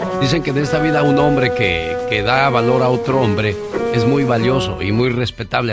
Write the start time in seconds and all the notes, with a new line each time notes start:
0.00 F#3
0.63 B3
2.47 A#3
3.11 G#3
3.76 A#3
4.39 F#3